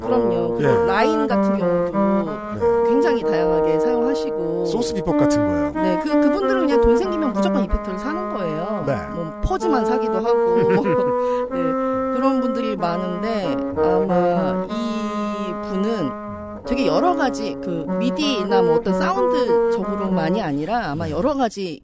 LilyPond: \new Staff \with { instrumentName = "bassoon" } { \time 4/4 \tempo 4 = 94 ais,4 ais8 a8 g8 f8 g8 gis8 | ais4 dis2. | d'4 dis'8 d'8 c'8 ais8 gis8 g8 | gis2. a4 |
ais4 b4 c'2 | gis4 cis8 dis8 f8 fis8 gis4~ | gis2 cis2 | fis8 gis8 ais8 fis8 b8 ais8 gis8 fis8 | }